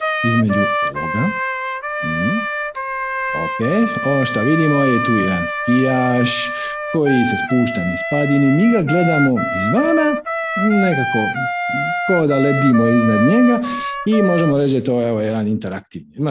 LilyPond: \new Staff \with { instrumentName = "trumpet" } { \time 4/4 \tempo 4 = 132 dis''4 d''4 c''2 | d''2 c''2 | d''1~ | d''2.~ d''8 g''8~ |
g''8 e''2. f''8~ | f''8 e''4 d''4 e''4 f''8 | g''4 f''2 e''4 | d''2 cis''4 d''4 | }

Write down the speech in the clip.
između ovoga, mm, ok, ovo što vidimo je tu jedan skijaš koji se spušta niz padini, mi ga gledamo izvana, nekako ko da lebdimo iznad njega i možemo reći da je to evo, jedan interaktivni.